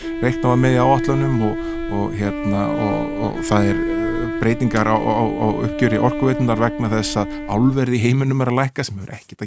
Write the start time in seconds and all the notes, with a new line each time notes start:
0.03 E4
2.21 D4
3.34 E4
4.47 D4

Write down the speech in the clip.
reikna var með í áallanum og, og, hérna, og, og það er eh, breytingar á, á, á uppgjöri orkuveitundar vegna þess að álverði heiminum er að lækka sem hefur ekkit